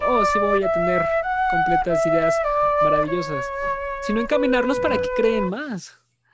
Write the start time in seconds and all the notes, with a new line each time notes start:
0.00 D5
0.61 E5
1.22 F#5
1.88 E5
2.44 D5
3.06 C#5
4.30 B4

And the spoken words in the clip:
oh, sí voy a tener completas ideas maravillosas, sino encaminarlos para que creen más.